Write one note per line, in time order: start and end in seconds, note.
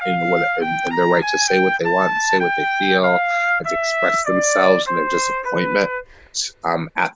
0.00 0.61 F5
0.61 0.90 G5
0.90 1.21 A#5
1.21 1.48 G#5
1.48 1.78 G5
1.83 2.40 A5
2.40 3.01 G5
3.02 3.63 F5
3.64 4.25 E5
4.25 4.85 D5
4.86 5.44 C5
5.44 6.05 B4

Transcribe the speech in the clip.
in what in, in their right to say what they want and say what they feel and to express themselves and their disappointment um, at